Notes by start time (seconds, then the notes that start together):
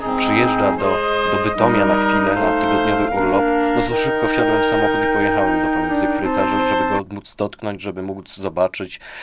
0.00 G#2 C4 D#4 G#4
0.77 G#3 G#4 C5 D#5
1.54 G3 D#4 A#4
2.33 A3 C5 F5
3.11 A#3 D4 A#4
3.87 D#3 D#4 G5
5.47 D#4
5.88 D4
6.22 C4 C5 A5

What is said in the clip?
przyjeżdża do, do Bytomia na chwilę, na tygodniowy urlop, no to szybko wsiadłem w samochód i pojechałem do pana Zygfryta, żeby go móc dotknąć, żeby móc zobaczyć,